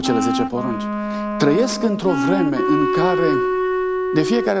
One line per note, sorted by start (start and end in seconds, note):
0.00 0.50 C4
0.52 2.02 G#3
2.03 2.52 C#4
2.52 4.50 F#4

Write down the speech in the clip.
cele zece porunci? Trăiesc într-o vreme în care de fiecare